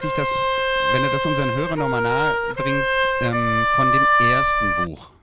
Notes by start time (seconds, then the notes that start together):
0.00 C5
1.76 A#4
2.56 C5
3.31 D5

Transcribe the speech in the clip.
sich das, wenn du das unseren Hörern nochmal nahe bringst, ähm, von dem ersten Buch,